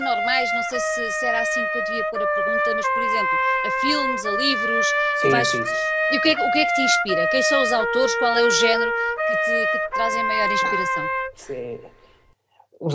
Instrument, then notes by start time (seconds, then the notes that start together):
trumpet
0.00 F5
0.72 D#5
2.14 D5
2.83 C5
4.23 D5
5.64 D#5
6.35 F5
7.08 D#5
7.79 A#4
9.17 D#5
9.92 C5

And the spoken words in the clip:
normais, não sei se, se, era assim que eu devia pôr a pergunta, mas por exemplo, a filmes, a livros, sim, vais, sim, sim. e o que, é, o que é que te inspira? Quem são os autores? Qual é o género que te, que te trazem maior inspiração? Sim os